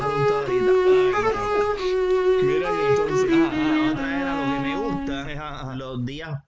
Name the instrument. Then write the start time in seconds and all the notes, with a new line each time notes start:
viola
0.00 G#4
0.47 F#4
1.13 G#4
1.22 A4
1.33 G#4
1.79 F#4
2.64 G#4
3.09 F#4
3.28 E4
3.51 D#4
3.95 C#4